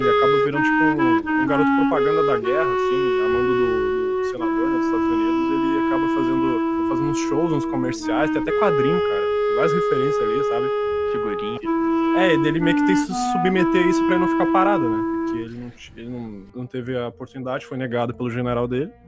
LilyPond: \new Staff \with { instrumentName = "clarinet" } { \time 4/4 \tempo 4 = 124 gis'4 dis'4 e'8 dis'8 cis'4 | gis'4 fis'2.~ | fis'4 e'2.~ | e'1~ |
e'8 dis'4 gis'2~ gis'8~ | gis'1 | e'2 d'4 b4 | e'1 | }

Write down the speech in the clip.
Ele acaba virando tipo um, um garoto propaganda da guerra, assim, amando do, do senador né, dos Estados Unidos. Ele acaba fazendo, fazendo uns shows, uns comerciais, tem até quadrinho, cara. Tem várias referências ali, sabe? Figurinha. É, dele meio que tem que se submeter a isso ele não ficar parado, né? Porque ele não, ele não, não teve a oportunidade, foi negado pelo general dele.